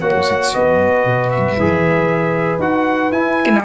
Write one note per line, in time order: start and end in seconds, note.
0.00 0.52 A#3
0.00 1.56 F#4
0.00 0.52 C#5
0.00 0.52 F#5
0.52 1.04 B3
0.52 3.60 B4
0.52 1.30 D#5
1.04 1.56 B2
1.30 2.59 E5
1.56 2.58 E3
1.56 2.60 G#4
2.58 3.10 D#4
2.58 3.12 F#4
2.58 3.12 F#5
3.11 3.60 E4
3.11 3.60 G#5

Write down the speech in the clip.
Position eingenommen. Genau,